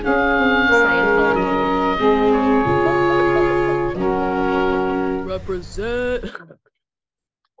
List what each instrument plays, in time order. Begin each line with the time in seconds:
0.00 viola C#4, tuba C#4, saxophone G#4, oboe F5
0.38 tuba C4
0.69 tuba A#3, saxophone A#4
1.01 tuba G#3
1.33 tuba F#3, oboe D#5
1.97 tuba G#3, viola C4, saxophone G#4
2.32 oboe C#5
2.64 tuba C#3, viola F4
3.94 tuba F#3, viola C#4, saxophone F#4, oboe A#4